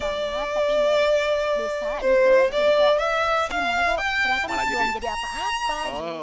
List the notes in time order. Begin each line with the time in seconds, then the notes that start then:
0.00 D5
2.01 C5
2.51 D5
2.98 E5
3.50 F5
3.97 G5
4.47 A5
5.01 A#5